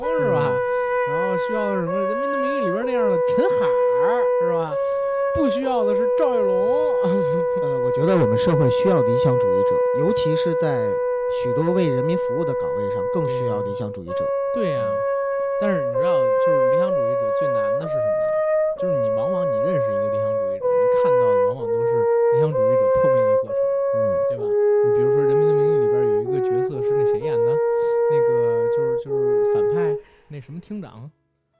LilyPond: \new Staff \with { instrumentName = "horn" } { \time 4/4 \tempo 4 = 64 b'2 cis''4 b'4~ | b'4 cis''4 b'2~ | b'1~ | b'2. cis''4~ |
cis''4 c''4 cis''4 dis''4 | cis''2 b'4 ais'4 | c''4 cis''4 gis'2 | fis'8 gis'8 ais'2 gis'4 | }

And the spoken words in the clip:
是吧？然后需要什么《人民的名义》里边那样的陈海儿是吧？不需要的是赵月龙，呃，我觉得我们社会需要理想主义者，尤其是在许多为人民服务的岗位上，更需要理想主义者。对呀、但是你知道，就是理想主义者最难的是什么啊？就是你往往你认识一个理想主义者，你看到的往往都是理想主义者破灭的过程，嗯，对吧？你比如说《人民的名义》里边有一个角色是那谁演的，那个就是就是反派那什么厅长，